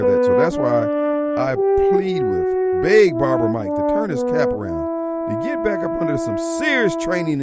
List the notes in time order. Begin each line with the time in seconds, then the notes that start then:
0.00 B3
0.49 D4
1.54 G4
2.02 F#4
3.06 E4
3.57 D4
4.07 B3
4.57 E4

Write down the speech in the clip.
of that. So that's why I plead with, beg Barbara Mike to turn his cap around, to get back up under some serious training